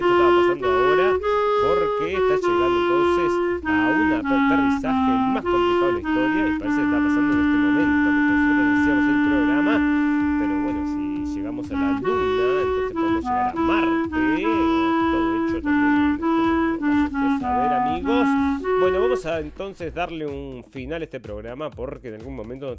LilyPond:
\new Staff \with { instrumentName = "clarinet" } { \time 4/4 \tempo 4 = 100 f'4 fis'4 gis'4. fis'8 | f'2 dis'4 cis'4 | c'4 f'4 dis'4 d'4~ | d'1~ |
d'2.~ d'8 cis'8 | fis'4. e'8 b8 e'4 dis'8 | e'2 d'4 e'4 | d'8 cis'8 b4 cis'4 fis'4 | }